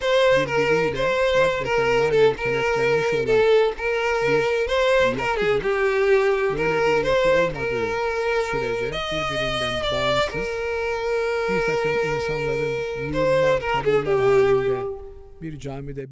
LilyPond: \new Staff \with { instrumentName = "violin" } { \time 4/4 \tempo 4 = 128 c''4 ais'4 c''4. ais'8~ | ais'8 a'8 ais'2 a'4 | ais'2 c''4 ais'8 gis'8 | g'2 ais'4 c''4 |
ais'2. dis''4~ | dis''4 d''4 ais'2~ | ais'1 | c''4 ais'8 gis'8 g'2 | }